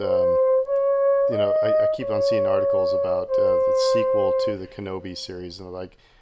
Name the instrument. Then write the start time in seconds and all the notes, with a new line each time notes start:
horn
0.00 C5
0.65 C#5
1.31 D#5
1.98 C#5
3.27 C5